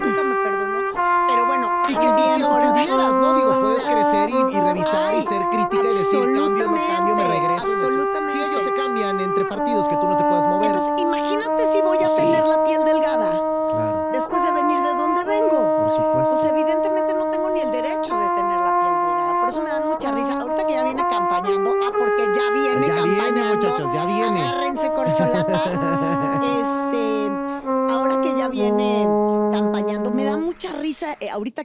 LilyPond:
\new Staff \with { instrumentName = "trombone" } { \time 4/4 \tempo 4 = 63 g'4 f'4 dis'8 d'8 c'4 | d'8 c'16 d'16 dis'8 f'8 g'4 f'4 | g'2 d'2 | dis'2. f'4 |
dis'2. f'4~ | f'8 dis'8 cis'8 dis'8 f'8 g'8 gis'4~ | gis'4 f'4 dis'4 cis'4~ | cis'4 c'4 gis2 | }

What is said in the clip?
nunca me perdonó. Pero bueno, Y que, también y que por... pudieras, ¿no? Digo, O puedes sea, crecer y, y revisar y ser crítica y decir cambio, no cambio, me absolutamente, regreso. y me absolutamente. Sí, ellos se cambian entre partidos que tú no te puedas mover. Entonces, imagínate si voy a sí. tener la piel delgada claro, después de venir de donde vengo. por supuesto. Pues evidentemente no tengo ni el derecho de tener la piel delgada. Por eso me dan mucha risa. Ahorita que ya viene campañando, ah, porque ya viene Ya campañando. viene, muchachos, ya viene. Agárrense corcholatas. este, ahora que ya viene campañando, me da mucha risa. eh, ahorita